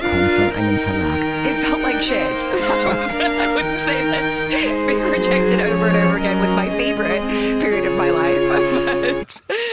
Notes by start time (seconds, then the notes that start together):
0.00 D4 F4 A#4 F5
0.49 D#4 G5
1.03 D#3
1.55 D#4
1.80 D4
2.06 C4 C5
2.31 A#3
2.57 G#3 F5
3.08 A#3 D4 A#4
3.58 D#3 D#4 G5
4.62 G#3 G#4 C5
5.16 F#3
5.63 F3 C#4 C#5
6.14 F#3 A#4 D#5
6.68 G#3 G#4
7.20 C4
7.71 C#3 F4 C#5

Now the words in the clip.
kommt von einem Verlag? It felt like shit. Was, I wouldn't say that being rejected over and over again was my favorite period of my life, but,